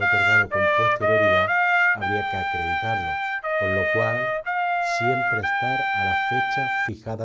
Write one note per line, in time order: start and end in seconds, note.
0.00 0.47 F5
0.50 0.99 D5
1.00 1.47 D#5
1.47 1.96 F5
2.00 3.42 G5
3.42 4.41 D#5
4.45 5.42 F5
5.42 6.89 G5